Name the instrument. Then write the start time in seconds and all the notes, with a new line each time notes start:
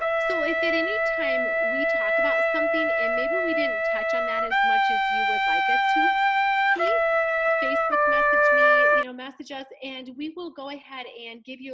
trumpet
0.00 E5
4.50 G5
6.78 E5
7.90 D5